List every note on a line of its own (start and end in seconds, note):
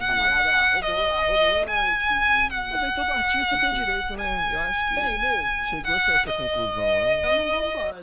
0.00 0.81 F#5
0.81 1.65 D#5
1.67 2.49 G#5
2.49 4.16 F#5
4.18 5.84 G#5
5.84 6.25 F#5
6.26 7.92 D#5